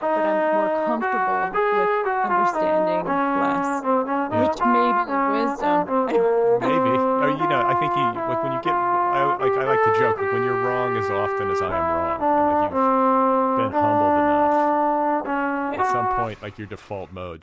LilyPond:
\new Staff \with { instrumentName = "trombone" } { \time 4/4 \tempo 4 = 118 dis'2 fis'4 gis'4 | fis'8 f'8 dis'4 cis'4. c'8 | cis'8 dis'8 f'4 cis'4 d'8 c'8 | ais4 c'4. f'4. |
e'4 f'4. g'8 a'4 | g'2. e'4 | d'4 c'2 d'4~ | d'2 cis'4 fis'4 | }